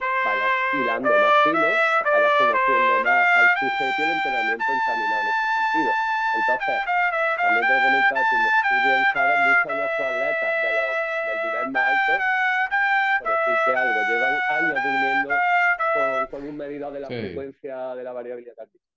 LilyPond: \new Staff \with { instrumentName = "trumpet" } { \time 4/4 \tempo 4 = 118 c''2 d''4 e''4 | d''4 c''4 f''4 g''4~ | g''4 a''2.~ | a''4 g''8 f''8 e''8 f''8 g''4 |
a''4 g''4 f''4 e''4~ | e''2. g''4 | fis''4 g''4 e''4 fis''4~ | fis''4 g''4 f''4 e''4 | }